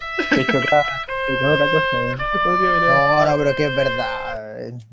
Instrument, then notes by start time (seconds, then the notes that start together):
oboe
0.00 E5
1.08 C5
2.18 D5
3.27 C5